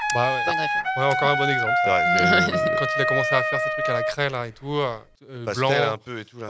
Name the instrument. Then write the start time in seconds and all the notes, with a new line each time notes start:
trumpet
0.00 G#5
0.84 F#5
1.66 F5
2.51 D#5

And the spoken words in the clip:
Bah ouais. Pas une référence. Ouais, encore un bon exemple. C'est Ça. vrai, quand il a commencé à faire ces trucs à la craie là et tout, euh, euh, Pastel blanc, un peu et tout, là.